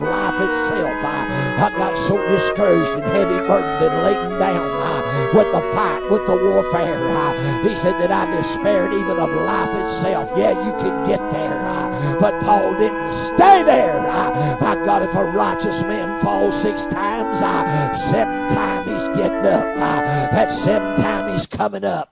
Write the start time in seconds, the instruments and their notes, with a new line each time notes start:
0.00 bassoon B3, clarinet D#4, oboe F#4, flute B4
0.45 bassoon A#3
0.84 bassoon G#3, oboe G#4
1.26 bassoon F#3
1.71 bassoon E3, clarinet E4, flute C#5
2.12 bassoon D#3, clarinet F#4, oboe C5, flute D#5
2.54 bassoon C#3, clarinet G#4, oboe C#5, flute E5
3.01 bassoon C#4, clarinet A4, oboe C5
3.20 oboe C#5
3.43 oboe D#5, flute F#5
3.85 bassoon C4, clarinet G#4
4.29 bassoon C#4, oboe C#5, flute E5
4.70 bassoon B3
5.14 bassoon A#3, clarinet G4
5.57 clarinet F#4
6.00 bassoon B3, oboe B4, flute D#5
6.83 bassoon E3, clarinet E4, flute G#5
7.71 bassoon E4
8.17 bassoon D#4
8.57 bassoon C#4, oboe C#5
9.02 bassoon B3
9.44 bassoon A3, flute F#5
10.26 bassoon B3, clarinet D#4, oboe B4
10.70 bassoon A3, clarinet C#4
11.14 bassoon G#3, clarinet D#4
11.58 bassoon F#3
11.99 bassoon E3, clarinet E4, flute G#5
12.44 bassoon F#3
12.85 bassoon G#3
13.30 bassoon A3
13.71 bassoon B3, clarinet D#4, flute F#5
14.55 bassoon E3, clarinet E4, flute G#5
15.46 bassoon E4
16.29 bassoon D4
17.14 bassoon C#4, oboe A4, flute G5
17.98 bassoon B3, clarinet D4, oboe B4
18.84 bassoon C#4, clarinet E4, flute E5
19.31 oboe A4
19.71 bassoon D4, clarinet D4, flute F#5
20.56 bassoon G#3, oboe B4, flute E5